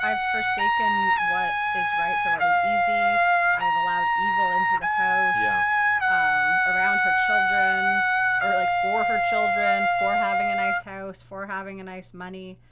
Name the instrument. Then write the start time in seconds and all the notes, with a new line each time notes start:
trumpet
0.00 F#5
0.58 A#5
1.17 G#5
2.39 F5
3.60 A#5
4.81 G#5
6.00 F#5
8.41 F5